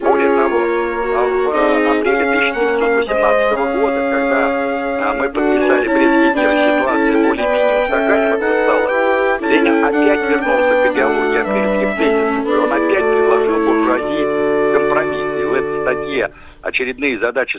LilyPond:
<<
  \new Staff \with { instrumentName = "trumpet" } { \time 4/4 \tempo 4 = 118 cis''2. dis''4 | f''4 fis''8 f''8 dis''4 f''4~ | f''2~ f''8 fis''8 gis''8 a''8~ | a''8 g''4 a''8 g''16 a''16 g''4.~ |
g''8 fis''4 g''4 a''8 g''8 fis''8~ | fis''8 g''4 fis''4 e''4.~ | e''8 d''2 cis''4 d''8~ | d''1 | }
  \new Staff \with { instrumentName = "horn" } { \time 4/4 gis'4 ais'2 gis'4~ | gis'4 ais'4 c''4 cis''4~ | cis''2~ cis''8 a'8 b'8 cis''8~ | cis''8 d''4 a'4 d''4 e''8~ |
e''8 b'2 a'4.~ | a'8 b'4 fis'4 b'4 a'8~ | a'4 gis'8 a'2~ a'8~ | a'1 | }
  \new Staff \with { instrumentName = "viola" } { \time 4/4 f'2 fis'4 dis'4 | cis'2 gis'2~ | gis'2~ gis'8 fis'4 e'8~ | e'8 d'4 e'4 b'4 a'8~ |
a'4. g'4 e'4 d'8~ | d'2.~ d'8 cis'8~ | cis'8 d'8 e'8 fis'4 e'4 fis'8~ | fis'1 | }
  \new Staff \with { instrumentName = "bassoon" } { \time 4/4 cis'4 ais2 c'4 | cis'4 ais4 gis4 cis'4~ | cis'2~ cis'8 d'4 cis'8~ | cis'8 b4 cis'4 b4 cis'8~ |
cis'8 dis'4 e'4 cis'4 d'8 | cis'8 b4 a4 g4 a8~ | a8 b4 a2 d8~ | d1 | }
>>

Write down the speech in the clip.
Более того, а, в апреле 1918 года, когда мы подписали Брестский мир, и ситуация более-менее устаканиваться стала, Ленин опять вернулся к идеологии апрельских тезисов, и он опять предложил буржуазии компромисс. И в этой статье «Очередные задачи